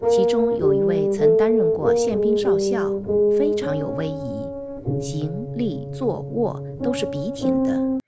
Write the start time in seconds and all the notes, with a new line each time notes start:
0.01 A#3
0.61 G3
1.18 A3
1.82 A#3
2.12 G#3
2.42 G3
3.07 G#3
3.61 C#4
4.87 C#3
6.80 C#4
7.41 C4